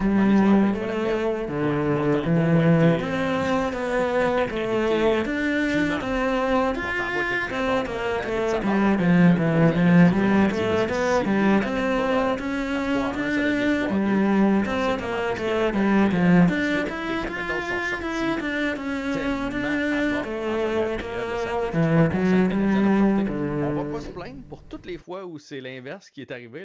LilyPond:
\new Staff \with { instrumentName = "cello" } { \time 4/4 \tempo 4 = 80 g4 a4 d4 e4 | c'4 b4 a4 d'4 | c'4 f'4 c'8 ais8 a8 g8 | f8 e8 f8 g8 a8 b8 g8 c'8~ |
c'8 cis'4 d'4 g4 c'8 | ais8 a8 g8 f8 d'8 e'8 f'4 | e'8 d'8 cis'4 d'4 a4 | ais4 e8 fis8 g4 d4 | }